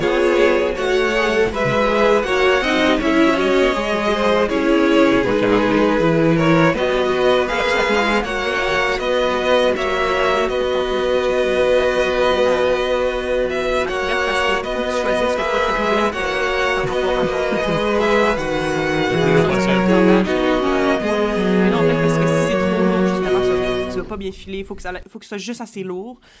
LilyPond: <<
  \new Staff \with { instrumentName = "violin" } { \time 4/4 \tempo 4 = 80 cis''4 fis''4 e''4 fis''4 | e''8 dis''4. cis''4 b'4~ | b'8 cis''8 dis''4 f''4 fis''4 | dis''4 e''4 dis''2~ |
dis''2 e''8 fis''4 dis''8~ | dis''8 e''4 fis''4 dis''4. | e''8 fis''4. cis''4 dis''4~ | dis''4 cis''2 dis''4 | }
  \new Staff \with { instrumentName = "violin" } { \time 4/4 gis'4 cis''4 b'4 cis''8 dis''8 | cis''4. c''8 gis'2~ | gis'8 ais'8 b'2 cis''4 | b'4 cis''4 b'2~ |
b'2~ b'8 cis''4 b'8~ | b'4. cis''4 b'4.~ | b'4. gis'8 ais'8 gis'8 fis'4 | gis'2 fis'2 | }
  \new Staff \with { instrumentName = "viola" } { \time 4/4 f'4 fis'8 gis'16 a'16 b'8 gis'8 fis'8 dis'8 | e'8 fis'8 gis'4 e'4 dis'4 | e'4 fis'4 gis'4 fis'4~ | fis'1~ |
fis'1~ | fis'8 gis'4 fis'2 gis'8~ | gis'8 fis'2 e'8 dis'8 cis'8 | b2 ais4 fis4 | }
  \new Staff \with { instrumentName = "cello" } { \time 4/4 b4 a4 gis4 ais8 c'8 | cis'4 gis4 cis'4 gis4 | e4 b4 ais8 gis8 ais4 | b4 ais4 b2~ |
b2~ b8 ais4 b8~ | b8 ais8 gis8 ais4 b8 ais8 gis8~ | gis8 dis4 e8 fis4 b8 ais8 | gis8 fis8 e4 fis4 b,4 | }
>>